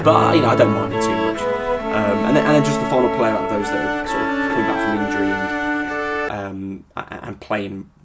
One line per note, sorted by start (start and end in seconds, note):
0.00 0.90 A2
0.00 0.91 C#4
0.00 0.89 E4
0.00 0.90 A4
0.89 1.35 A3
0.89 1.36 E4
0.89 1.34 A4
0.89 1.33 C#5
1.33 1.78 G#3
1.33 1.80 B3
1.33 1.79 B4
1.33 3.58 E5
1.78 3.58 A3
1.78 3.61 C#4
1.78 5.85 A4
3.60 4.05 D4
3.60 4.06 D4
3.60 4.05 F#5
4.05 4.96 C#4
4.05 4.28 E4
4.05 4.73 A5
4.28 4.51 D4
4.53 4.96 E4
4.73 4.95 G5
4.95 5.87 D4
4.95 6.29 D4
4.95 6.29 F#5
5.87 6.29 A4
5.87 6.29 D5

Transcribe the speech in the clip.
But uh, you know, I don't mind it too much. Um, and then, and then just the final player out of those that are sort of coming back from injury and um, and playing